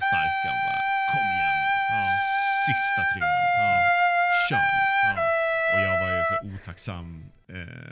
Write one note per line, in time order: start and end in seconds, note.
0.00 3.20 G5
3.20 4.49 F5
4.50 5.15 G5
5.16 6.45 E5